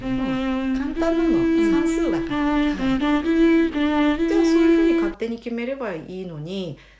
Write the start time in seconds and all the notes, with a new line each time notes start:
0.01 C4
0.95 E4
2.29 D4
2.78 C4
3.00 D4
3.23 E4
3.73 D4
4.18 E4